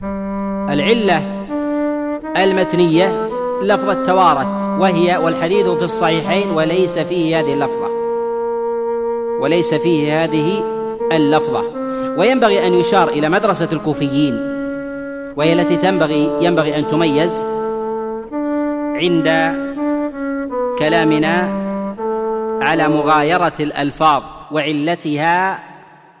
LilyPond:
\new Staff \with { instrumentName = "bassoon" } { \time 4/4 \tempo 4 = 82 g2 d'4 dis'4 | a8 b8 c'4 g4 c'8 ais8 | a8 g8 f4 ais2~ | ais2 a4 ais4 |
c'4 ais4 gis4 cis'4~ | cis'4 d'4 d4 a4~ | a4 d'4 cis'4 d'8 cis'8 | b8 a8 g4 a4 d4 | }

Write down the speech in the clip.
العلة المتنية لفظة توارت وهي والحديث في الصحيحين وليس فيه هذه اللفظة. وليس فيه هذه اللفظة. وينبغي أن يشار إلى مدرسة الكوفيين. وهي التي تنبغي ينبغي أن تميز عند كلامنا على مغايرة الألفاظ وعلتها